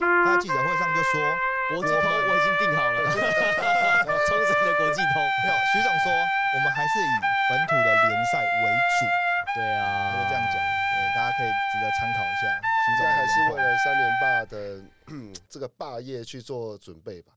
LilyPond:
\new Staff \with { instrumentName = "trumpet" } { \time 4/4 \tempo 4 = 133 f'4 c''2. | d''2. dis''4 | f''4 d''2 g''4~ | g''2. a''4 |
g''4 e''4 f''2~ | f''4 g''2.~ | g''1 | a''2 g''2 | }